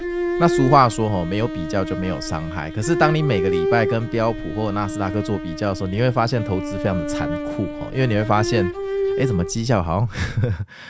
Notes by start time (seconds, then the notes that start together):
0.00 F4
0.82 D#4
2.81 F4
3.18 G4
3.98 D#4
6.35 D4
7.92 D#4
8.34 F4
8.73 G4